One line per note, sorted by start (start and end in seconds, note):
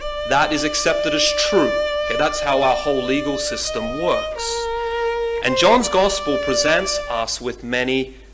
0.00 3.61 D5
3.64 4.35 D#5
4.35 5.43 A#4
5.44 5.80 C5
5.82 7.25 D5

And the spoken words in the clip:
that is accepted as true. Okay, that's how our whole legal system works. And John's gospel presents us with many